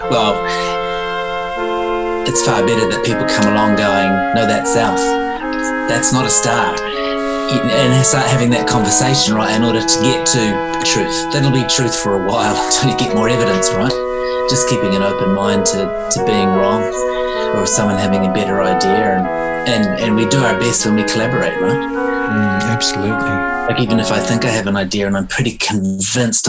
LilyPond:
<<
  \new Staff \with { instrumentName = "flute" } { \time 4/4 \tempo 4 = 78 f''2. cis''4 | dis''4 f''4 fis''4 gis''4~ | gis''4 e''2 fis''4 | gis''1 |
fis''4 e''4 dis''2 | e''4 fis''8 e''8 dis''4 e''4 | fis''4 e''8 dis''8 cis''4 b'4 | ais'4 gis'2 fis'4 | }
  \new Staff \with { instrumentName = "oboe" } { \time 4/4 c''2. ais'4 | gis'2 ais'4 gis'4 | c''4 cis''2 b'4~ | b'1~ |
b'4 cis''4 b'2~ | b'4 cis''4 b'2 | a'4 gis'4 ais'4 gis'4~ | gis'8 fis'4. f'4 cis'4 | }
  \new Staff \with { instrumentName = "clarinet" } { \time 4/4 a'2 f'2 | dis'4 cis'2 dis'4 | gis'2 a'4 dis'4 | e'1 |
fis'1 | gis'4 fis'2 b4~ | b2 fis'4 dis'8 f8 | cis'2~ cis'8 b8 a4 | }
  \new Staff \with { instrumentName = "bassoon" } { \time 4/4 f2 a4 ais4 | c'4 cis'4 ais4 c'4 | gis4 cis'4 fis8 gis8 a8 gis8 | fis8 e2~ e8 e'4 |
dis'4 ais4 b2 | ais8 gis8 ais4 b8 a8 gis8 fis8 | e8 dis8 e4 fis4 gis4 | ais8 b8 cis'4 cis4 fis4 | }
>>